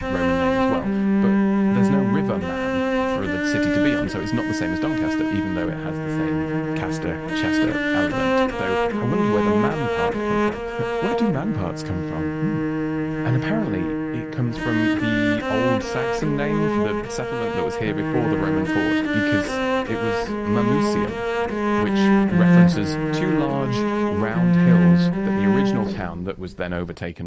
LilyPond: \new Staff \with { instrumentName = "cello" } { \time 4/4 \tempo 4 = 74 c'4 g2 c'4 | d'4 dis'2 dis4~ | dis4 dis'8 d'8 c'8 ais8 gis4 | ais8 gis8 ais4 dis2~ |
dis2 dis'8 d'8 c'8 ais8 | gis4 ais4 dis4 dis'8 d'8 | c'8 ais8 gis4 ais8 gis8 g8 f8 | dis4 gis4 f4 g4 | }